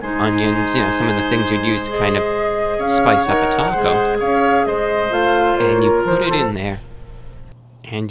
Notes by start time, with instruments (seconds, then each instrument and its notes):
0.00 bassoon G#3, clarinet D#4, oboe C5, flute G#5
1.87 clarinet G#4, flute D#5
2.78 bassoon C#4, oboe C#5, flute F5
3.23 bassoon D#4, clarinet A#4, flute F#5
3.71 bassoon G#3, clarinet G#4, oboe C5
4.19 bassoon C#4, oboe C#5, flute F5
4.66 bassoon G#3, oboe C5, flute D#5
5.09 bassoon A3, clarinet F4, flute F5
5.56 bassoon A#3, flute C#5
5.82 oboe A#4
6.04 bassoon F3, flute C5
6.29 oboe A4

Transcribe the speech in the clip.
onions, you know, some of the things you'd use to kind of spice up a taco. And you put it in there, and